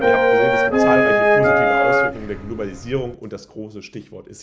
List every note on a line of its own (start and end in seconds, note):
0.00 0.71 A#3
0.00 0.71 A#4
0.00 0.36 C5
0.00 0.71 G5
0.36 0.71 C#5
0.71 1.06 C4
0.71 2.12 G#4
0.71 1.76 D#5
0.71 1.43 G#5
1.06 1.42 G#3
1.43 2.14 C#4
1.43 2.14 F5
1.76 2.12 C#5